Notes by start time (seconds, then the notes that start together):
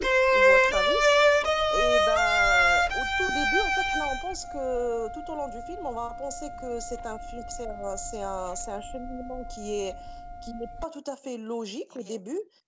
0.02 C5
0.71 D5
1.44 D#5
2.16 F5
2.90 G5
4.34 F5